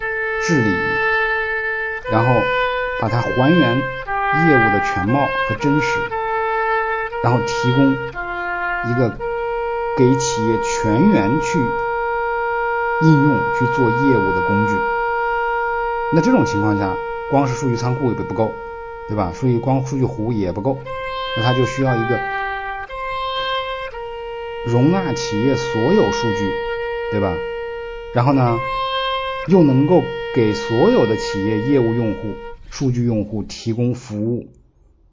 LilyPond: \new Staff \with { instrumentName = "oboe" } { \time 4/4 \tempo 4 = 59 a'2 b'4 c''4 | g'4 c''8 ais'8 a'4 ais'4 | f'4 ais'2.~ | ais'1~ |
ais'1~ | ais'8 c''4 g'4 c''4 ais'8~ | ais'1 | c''4 ais'2. | }